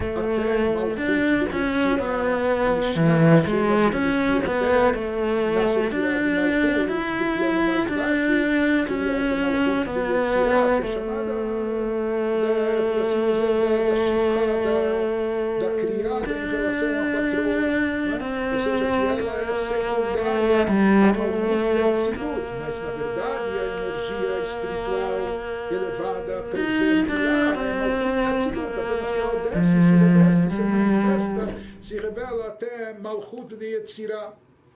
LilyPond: \new Staff \with { instrumentName = "cello" } { \time 4/4 \tempo 4 = 61 a4 d'8 cis'8 b4 e8 gis8 | cis'8 b8 a4 d'4 e'4 | d'4 cis'4 b4 a4~ | a1~ |
a8 d'2 c'4 ais8~ | ais8 a8 g8 a4 ais4.~ | ais2. dis'8 d'8 | c'4 ais4 f4 g4 | }